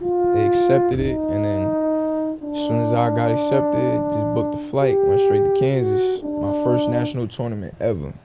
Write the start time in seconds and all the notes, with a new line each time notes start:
0.00 F4
0.97 D#4
2.40 D4
4.77 G4
5.72 F#4
6.22 D4